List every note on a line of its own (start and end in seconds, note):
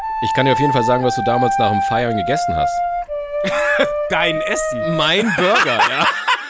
0.00 1.01 A5
1.01 2.02 G5
2.03 3.05 F5
3.07 4.07 D5
4.07 5.09 D#5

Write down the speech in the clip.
Ich kann dir auf jeden Fall sagen, was du damals nach dem Feiern gegessen hast. Dein Essen. Mein Burger, ja.